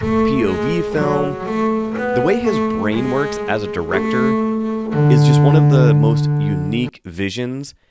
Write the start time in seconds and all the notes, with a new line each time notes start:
0.00 A3
0.46 G#3
0.97 F#3
1.45 A3
1.97 B3
2.45 A3
2.94 G#3
3.95 A3
4.93 D3